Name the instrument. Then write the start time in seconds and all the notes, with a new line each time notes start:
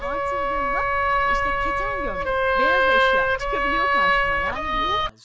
oboe
0.00 C#5
2.25 C5
3.39 C#5
4.54 D#5